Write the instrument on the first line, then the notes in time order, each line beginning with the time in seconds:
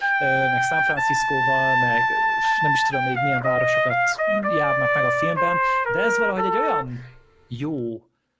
trumpet
0.00 G5
0.96 A5
2.92 G5
3.15 F5
3.43 D#5
3.89 F5
4.17 D#5
4.43 D5
5.36 C5
5.85 A#4
6.37 A4